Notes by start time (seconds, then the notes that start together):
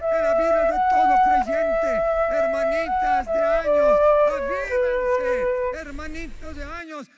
0.00 E5
0.71 F#5
1.45 E5
2.85 F#5
3.26 E5
3.63 D5
4.30 C#5
4.69 B4